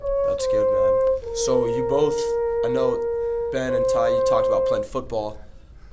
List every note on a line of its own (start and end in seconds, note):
0.00 0.38 C#5
0.38 1.20 C5
1.22 3.66 A#4
3.66 4.87 C5